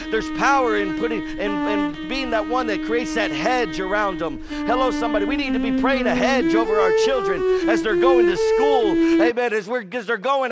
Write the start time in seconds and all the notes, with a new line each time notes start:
0.00 D#4
1.44 D4
1.93 D#4
4.49 D4
5.44 C4
5.92 B3
6.40 E4
6.64 A4
7.13 G4
7.36 F#4
7.60 E4
7.90 F4
8.35 A4
8.82 E4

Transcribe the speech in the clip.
There's power in putting, and, and being that one that creates that hedge around them. Hello, somebody. We need to be praying a hedge over our children as they're going to school, amen as we're as they're going.